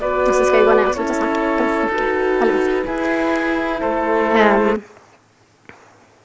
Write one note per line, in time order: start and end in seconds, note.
0.00 0.96 B3
0.00 0.95 F#4
0.00 0.96 B4
0.00 0.94 D5
0.94 1.88 C#4
0.94 1.90 E4
0.94 2.85 A4
0.94 1.89 C#5
1.88 2.83 D#4
1.88 2.86 F#4
1.88 3.81 B4
2.85 4.76 E4
2.85 3.82 E4
2.85 3.80 G#4
3.80 4.76 A3
3.80 4.75 A4
3.80 4.76 C5